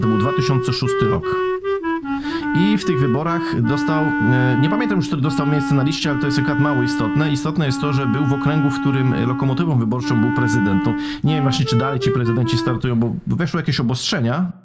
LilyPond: \new Staff \with { instrumentName = "clarinet" } { \time 4/4 \tempo 4 = 150 fis'2 g'4 fis'4 | g'8 e'8 cis'8 d'16 e'16 d'4 fis'4 | e'4 d'2.~ | d'4 cis'2 d'4~ |
d'2. cis'4~ | cis'1~ | cis'4 d'2. | c'4 a'4 g'8 f'8 e'4 | }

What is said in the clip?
To był 2006 rok. I w tych wyborach dostał, e, nie pamiętam już, który dostał miejsce na liście, ale to jest akurat mało istotne. Istotne jest to, że był w okręgu, w którym lokomotywą wyborczą był prezydent. No, nie wiem właśnie, czy dalej ci prezydenci startują, bo weszły jakieś obostrzenia.